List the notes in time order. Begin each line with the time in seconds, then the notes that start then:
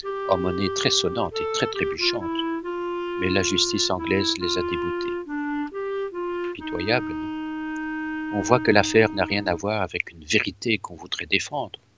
0.02 G4
1.31 A4
1.73 G4
1.98 F4
2.18 E4
2.62 F4
3.96 E4
4.38 F4
5.25 D4
5.71 G4
6.11 F4
6.58 D#4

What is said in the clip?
en monnaie très sonnante et très trébuchante, mais la justice anglaise les a déboutés. Pitoyable, non? On voit que l'affaire n'a rien à voir avec une vérité qu'on voudrait défendre.